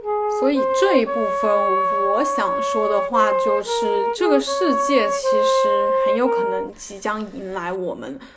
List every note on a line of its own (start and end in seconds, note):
0.00 0.52 G#4
0.53 1.04 C5
1.04 3.11 C#5
3.11 3.63 C5
3.64 4.16 A#4
4.16 4.42 G#4
4.44 5.21 C#5
5.21 6.20 C5
6.20 6.71 A#4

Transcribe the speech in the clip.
所以这一部分我想说的话就是，这个世界其实很有可能即将迎来我们